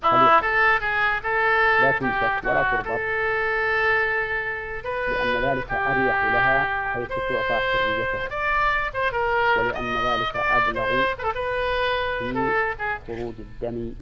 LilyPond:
\new Staff \with { instrumentName = "oboe" } { \time 4/4 \tempo 4 = 148 e'4 a'4 gis'4 a'4~ | a'4 g'4 fis'4 a'4~ | a'1 | b'2 g'2~ |
g'4. c''2~ c''8~ | c''8 d''4. c''8 ais'4. | dis''4. d''4 c''4 b'16 a'16 | b'2~ b'8 a'4 gis'8 | }